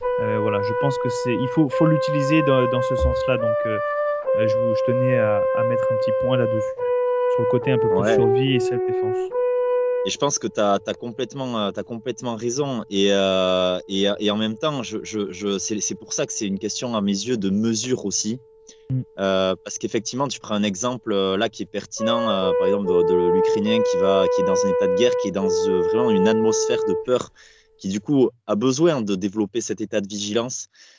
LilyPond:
\new Staff \with { instrumentName = "horn" } { \time 4/4 \tempo 4 = 71 b'2 c''2 | d''4 c''2. | b'4 a'8 g'8 fis'4 b'4 | a'1~ |
a'1~ | a'1~ | a'2 cis''8 b'8 a'4 | b'2 a'2 | }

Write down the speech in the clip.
voilà, je pense que c'est il faut, faut l'utiliser dans, dans, ce sens-là. Donc je, vous, je tenais à, à, mettre un petit point là-dessus sur le côté un peu plus survie et self-défense. Et je pense que tu as, complètement, as complètement raison. Et, euh, et, et, en même temps, je, je, c'est pour ça que c'est une question, à mes yeux, de mesure aussi. Mmh. Euh, parce qu'effectivement, tu prends un exemple euh, là qui est pertinent, par exemple, de, l'Ukrainien qui, qui est dans un état de guerre, qui est dans vraiment une atmosphère de peur, qui du coup a besoin de développer cet état de vigilance.